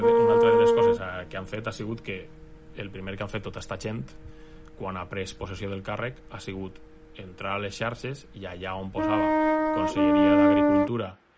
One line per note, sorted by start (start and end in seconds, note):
0.00 0.95 A#3
0.95 8.93 D#3
8.96 9.93 D#4
9.94 10.88 D4